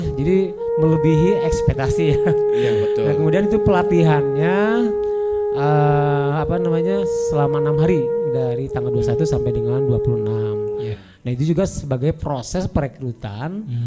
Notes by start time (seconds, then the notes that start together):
0.00 G#4
0.57 A#4
1.73 G#4
6.35 A#4
8.66 G#4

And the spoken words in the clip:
Jadi melebihi ekspektasi ya. Iya betul. Nah, kemudian itu pelatihannya eh, apa namanya selama enam hari dari tanggal 21 sampai dengan 26. Nah itu juga sebagai proses perekrutan